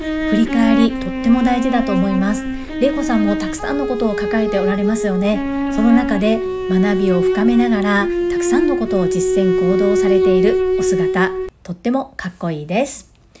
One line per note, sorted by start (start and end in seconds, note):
0.00 0.44 D#4
0.47 0.89 C#4
0.89 2.65 C4
2.68 3.57 D#4
3.57 5.32 G#4
5.32 6.20 C#4
6.20 7.97 F#4
7.98 8.85 F4
8.85 11.49 F#4